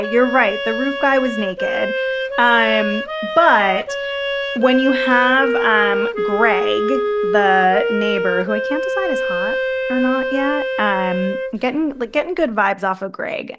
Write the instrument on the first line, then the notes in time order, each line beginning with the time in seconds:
clarinet
0.00 C#5
1.57 C5
2.30 C#5
3.06 D#5
3.86 C#5
4.59 C5
5.38 A#4
6.13 G#4
7.69 A#4
8.46 C5